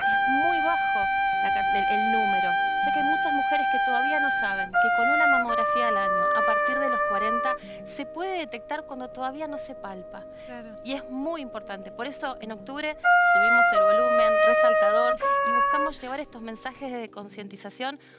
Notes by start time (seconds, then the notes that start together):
0.00 G5
4.73 F5
5.47 D5
7.58 D#5
13.03 F5
13.74 D#5
15.20 C#5